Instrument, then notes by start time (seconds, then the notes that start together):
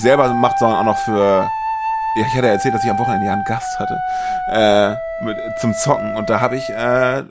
flute
0.00 G5
1.17 A5
2.40 G5
3.58 F#5
4.79 E5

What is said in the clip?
selber macht, sondern auch noch für ja, ich hatte ja erzählt, dass ich am Wochenende ja einen Gast hatte äh, mit, zum Zocken und da habe ich äh,